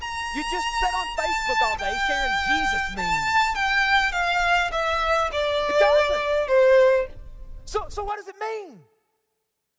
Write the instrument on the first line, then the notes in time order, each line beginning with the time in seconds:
violin
0.00 A#5
1.17 A5
1.78 G5
2.97 A5
3.54 G5
4.12 F5
4.71 E5
5.32 D5
6.47 C5